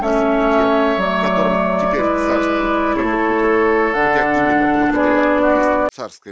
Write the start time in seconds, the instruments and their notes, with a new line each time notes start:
0.00 bassoon A3, clarinet C#4, oboe C#5, flute E5
0.97 bassoon F#3, clarinet A3, flute D5
1.96 bassoon G#3, clarinet E4, oboe B4
2.96 bassoon A3, oboe A4, flute C#5
3.93 bassoon D3, clarinet D4, flute F#5
4.92 bassoon B3, oboe G#4, flute D5
5.41 oboe F#4